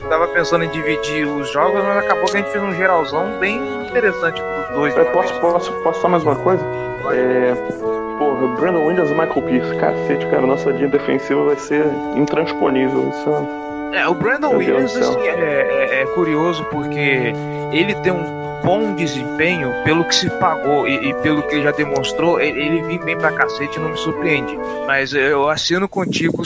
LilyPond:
<<
  \new Staff \with { instrumentName = "trumpet" } { \time 4/4 \tempo 4 = 77 cis''2 dis''4 e''4 | fis''4. e''8 dis''4 cis''4 | b'2 cis''4 dis''4 | e''2. fis''4~ |
fis''2~ fis''8 e''4 d''8~ | d''8 cis''4 fis''2~ fis''8~ | fis''4 g''4 fis''8 e''8 d''4 | e''4. d''8 cis''4 b'8 cis''16 d''16 | }
  \new Staff \with { instrumentName = "horn" } { \time 4/4 gis'4 cis''4 c''4 cis''4~ | cis''4 b'8 ais'8 b'4 ais'4 | fis'4 e'2 fis'4 | gis'2 a'2~ |
a'2~ a'8 b'4.~ | b'8 a'2.~ a'8~ | a'4 b'4 cis''4 b'4~ | b'4 a'8 gis'8 a'2 | }
  \new Staff \with { instrumentName = "trombone" } { \time 4/4 e'2 gis'2 | cis'4 fis'2~ fis'8 e'8 | dis'4 b4 a2 | b2 e'4 d'4~ |
d'2 c'8 b4.~ | b8 e'4 d'2~ d'8~ | d'2 cis'4 fis'4 | b4 e'2 fis'8 d'8 | }
  \new Staff \with { instrumentName = "tuba" } { \time 4/4 cis'4 a4 gis4 cis'4 | ais8 gis8 fis4 b4 fis4 | b,4 gis4 a4 fis4 | e2 cis'4 d'4~ |
d'2~ d'8 gis4.~ | gis8 a4 d2~ d8 | d'4 b4 ais4 b8 a8 | gis8 fis8 e4 a8 b8 d'8 b8 | }
>>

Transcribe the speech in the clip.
tava pensando em dividir os jogos, mas acabou que a gente fez um geralzão bem interessante dos dois. É, posso, vez. posso, posso só mais uma coisa? É, porra, Brandon Williams e Michael Pierce. Cacete, cara, nossa linha defensiva vai ser intransponível. Isso É, o Brandon Meu Williams assim, é, é- é curioso porque ele tem um bom desempenho pelo que se pagou e, e pelo que ele já demonstrou. Ele, ele vim bem pra cacete não me surpreende. Mas eu assino contigo